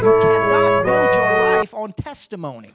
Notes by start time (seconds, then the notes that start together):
0.00 A3 E4 A4 C#5
0.41 G#3 C#5
0.82 F#3 F#4 B4 D#5
1.27 A4